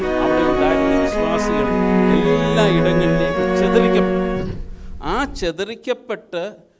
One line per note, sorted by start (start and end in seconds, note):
0.00 0.55 B3
0.00 0.55 D#4
0.00 1.11 F#4
0.00 2.23 D#5
0.55 1.10 A#3
0.55 1.10 C#4
1.11 1.66 G#3
1.11 3.32 B3
1.11 3.35 G#4
1.69 2.20 F#3
2.20 3.31 E3
2.20 4.45 C#5
3.32 4.47 F#3
3.32 4.44 A#3
3.32 4.46 F#4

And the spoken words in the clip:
അവിടെ ഉണ്ടായിരുന്ന വിശ്വാസികൾ എല്ലാ ഇടങ്ങളിലേക്ക് ചെതറിക്കപ്പെട്ടു. ആ ചെതറിക്കപ്പെട്ട്